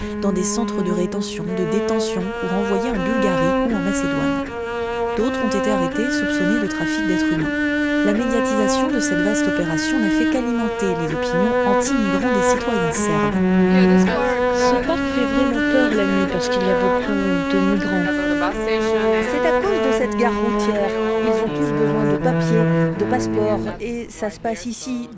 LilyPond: \new Staff \with { instrumentName = "cello" } { \time 4/4 \tempo 4 = 81 gis2 a4 ais4 | c'4 cis'4 ais4 c'4 | d'4 dis'4 d'4 c'4 | d'4 dis'4 ais4 b4 |
cis'8 b8 ais8 gis8 fis4 b4 | cis'4 d'8 cis'8 b4 cis'4 | d'4 a4 b8 a8 gis4 | a4 d4 e4 a,4 | }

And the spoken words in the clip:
dans des centres de rétention, de détention ou renvoyées en Bulgarie ou en Macédoine. D'autres ont été arrêtés soupçonnés de trafic d'êtres humains. La médiatisation de cette vaste opération n'a fait qu'alimenter les opinions anti-migrants des citoyens serbes. Ce parc fait vraiment peur la nuit parce qu'il y a beaucoup de migrants. C'est à cause de cette gare routière. Ils ont tous besoin de papiers, de passeports et ça se passe ici.